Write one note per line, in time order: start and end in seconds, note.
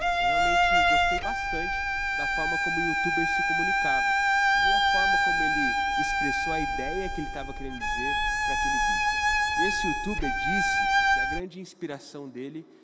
0.00 1.20 F5
1.22 7.79 G5
7.79 10.19 G#5
10.22 11.40 G5